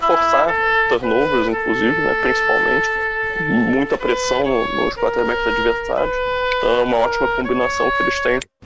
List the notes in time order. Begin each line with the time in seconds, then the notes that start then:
0.00 E4
0.47 A4
1.02 B4
1.51 A4
3.99 B4
4.44 C#5
4.96 A#4
5.96 B4
6.98 A#4
7.44 C#5